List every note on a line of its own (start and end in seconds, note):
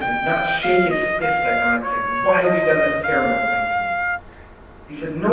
0.00 0.60 G5
0.62 0.90 F5
0.90 1.20 D#5
1.21 1.81 F5
1.82 2.42 C#5
2.43 3.03 D#5
3.03 4.23 F5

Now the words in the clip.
did not shake his fist at God and say, Why have you done this terrible thing to me? He said, No